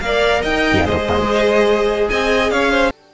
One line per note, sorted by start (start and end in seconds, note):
0.00 0.42 A#3
0.00 0.84 A#4
0.00 0.41 D5
0.00 0.42 F5
0.41 0.84 D#4
0.41 0.83 D#5
0.41 0.86 G5
0.84 2.09 G#3
0.84 2.91 G#4
0.84 2.09 C5
0.84 2.08 D#5
2.08 2.50 C4
2.08 2.52 D#5
2.08 2.50 G#5
2.50 2.91 C#4
2.50 2.71 C#5
2.50 2.91 F5
2.71 2.91 C5